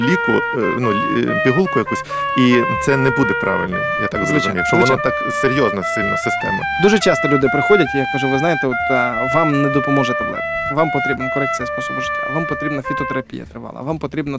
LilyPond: \new Staff \with { instrumentName = "trumpet" } { \time 4/4 \tempo 4 = 145 ais'4. c''8 cis''4 dis''4 | cis''8 c''8 cis''4 c''4 ais'4~ | ais'4 d''4 e''4 f''4 | d''2 e''4 f''8 a''8 |
g''4 e''4 f''4 g''4~ | g''4 f''4 e''4 d''4~ | d''4 e''4 f''4 e''4 | d''2. c''4 | }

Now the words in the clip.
ліку, ну, пігулку якусь, і це не буде правильно, я так Звичайно, зрозумів, що звичайно. воно так серйозна, сильна система. Дуже часто люди приходять, і я кажу: ви знаєте, от а, вам не допоможе таблетка. Вам потрібна корекція способу життя, вам потрібна фітотерапія тривала, вам потрібно